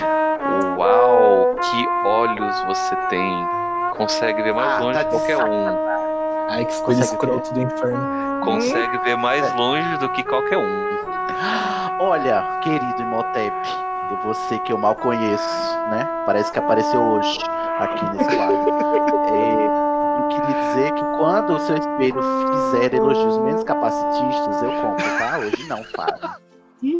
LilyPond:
\new Staff \with { instrumentName = "trombone" } { \time 4/4 \tempo 4 = 76 dis'8 cis'8 b4 f'4 fis'4 | f'4 dis'2.~ | dis'2 cis'4 fis'4~ | fis'4 gis'4 fis'2~ |
fis'2. e'4~ | e'4 d'4 e'4 d'4~ | d'1 | c'4 a4 d'2 | }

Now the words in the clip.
Uau, que olhos você tem. Consegue ver mais Ah, longe tá de de qualquer um. Ai, que Consegue escroto do inferno. Consegue ver mais longe do que qualquer um. Olha, querido Imhotep, é você que eu mal conheço, né? Parece que apareceu hoje aqui nesse quadro. É, eu queria dizer que quando o seu espelho fizer elogios menos capacitistas, eu compro, tá? Hoje não, fala.